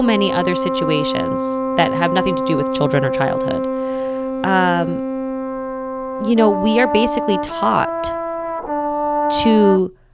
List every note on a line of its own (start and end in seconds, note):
0.00 6.35 C4
6.35 7.47 D4
7.47 8.63 E4
8.66 9.79 D4